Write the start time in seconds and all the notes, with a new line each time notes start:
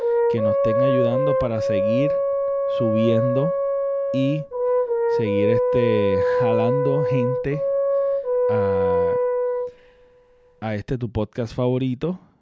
0.00 A#4
0.36 C#5
1.11 C5
1.49 C#5
4.51 B4
4.87 A#4
5.24 B4
7.49 C#5
8.23 B4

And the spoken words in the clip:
que nos estén ayudando para seguir subiendo y seguir este jalando gente a, a este tu podcast favorito.